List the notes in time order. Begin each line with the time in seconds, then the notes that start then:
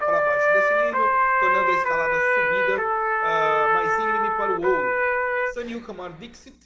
0.00 D5
0.93 C5
1.84 B4
2.77 A4
4.62 B4